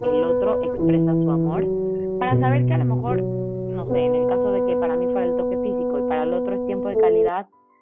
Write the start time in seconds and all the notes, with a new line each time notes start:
0.01 B3
0.78 E3
1.52 F#3
2.30 B2
3.07 F#3
3.88 B3
6.93 A3